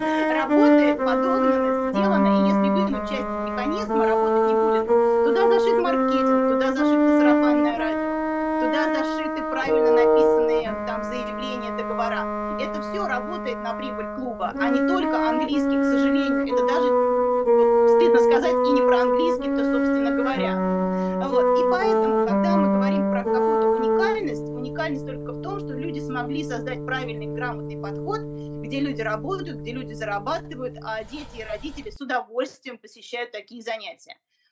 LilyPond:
\new Staff \with { instrumentName = "bassoon" } { \time 4/4 \tempo 4 = 62 dis'8 d'8 c'4 g4 gis4 | a4 ais4 c'4 d'4 | dis'2 dis4 gis4~ | gis2. cis'8 dis'8 |
cis'4 b4 ais4 b4 | cis'4 fis4 b8 a8 g4 | a4 d2.~ | d1 | }